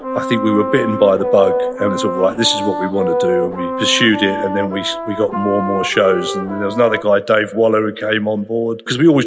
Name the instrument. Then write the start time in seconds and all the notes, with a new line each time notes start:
trombone
0.00 C4
1.19 B3
1.75 C4
2.34 D4
2.91 B3
3.55 C4
4.10 D4
4.69 E4
5.32 F4
5.91 G4
6.48 E4